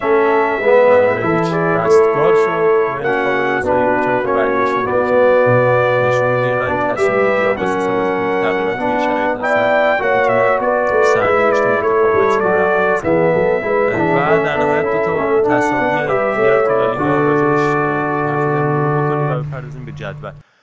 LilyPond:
<<
  \new Staff \with { instrumentName = "trumpet" } { \time 4/4 \tempo 4 = 99 e''2~ e''8 d''8 cis''4~ | cis''4 fis''4 b'4 cis''4 | d''2.~ d''8 e''8~ | e''8 fis''2. g''8~ |
g''8 fis''8 e''8 d''4 e''8 d''8 cis''8~ | cis''8 d''4 e''2~ e''8~ | e''4. fis''4 e''4 d''8~ | d''1 | }
  \new Staff \with { instrumentName = "horn" } { \time 4/4 a'4 b'4 a'8 gis'8 a'4~ | a'4 fis'2.~ | fis'2.~ fis'8 b'8~ | b'8 ais'2 b'4 d''8~ |
d''8 cis''4 b'2 a'8~ | a'4. gis'8 a'8 b'8 gis'8 a'8~ | a'2 d''8 b'8 cis''4 | a'1 | }
  \new Staff \with { instrumentName = "trombone" } { \time 4/4 cis'4 b4 e'2~ | e'4 cis'4 d'4 cis'4 | b2. d'8 g'8~ | g'8 cis'2 d'4 e'8~ |
e'8 fis'2 e'4.~ | e'8 fis'4 b4 e'8 d'8 cis'8 | d'8 e'8 cis'8 d'4 g'4 e'8 | fis'1 | }
  \new Staff \with { instrumentName = "tuba" } { \time 4/4 a4 gis4 e4 a4~ | a4 ais4 b4 ais4 | b4 b,2 b8 g8~ | g8 fis2 b4.~ |
b8 ais4 b8 a8 gis4 a8 | g8 fis4 e8 fis8 gis8 e8 a8 | b8 cis'8 a8 d'8 b8 g8 a4 | d1 | }
>>